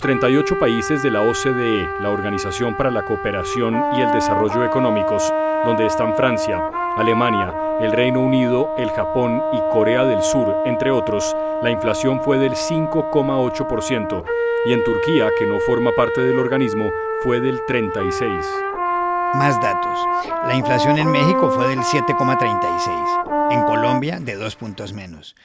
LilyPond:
\new Staff \with { instrumentName = "trombone" } { \time 4/4 \tempo 4 = 80 g'1~ | g'4 d'4 dis'2~ | dis'4 f'4 dis'2~ | dis'1~ |
dis'2. ais'4~ | ais'2 a'2 | g'4 f'2 e'8 d'8 | c'4 f'2 d'4 | }